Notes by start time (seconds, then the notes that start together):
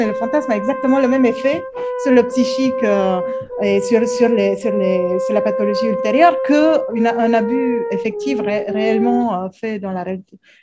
0.01 C5
1.73 B4
2.29 C5
3.49 B4
4.61 C5
6.91 A#4
8.09 G#4
8.65 G4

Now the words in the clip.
Et le fantasme a exactement le même effet sur le psychique euh, et sur, sur, les, sur, les, pathologie ultérieure qu'un abus effectif réellement euh, fait dans la réalité.